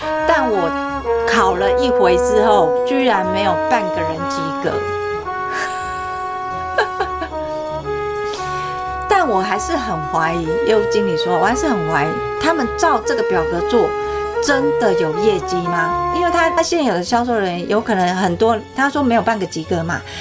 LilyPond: \new Staff \with { instrumentName = "trombone" } { \time 4/4 \tempo 4 = 115 dis'4 cis'4 ais4 b4~ | b2 dis'2 | cis'4 gis'4 fis'2~ | fis'2 dis'4 gis'4 |
fis'1 | ais'2 gis'2~ | gis'4 ais'4 gis'4. ais'16 b'16 | ais'4 gis'8 fis'8 f'2 | }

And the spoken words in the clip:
但我考了一回之后，居然没有半个人及格。”但我还是很怀疑。业务经理说：“我还是很怀疑，他们照这个表格做。”真的有业绩吗？因为他他现有的销售人员有可能很多，他说没有半个及格嘛，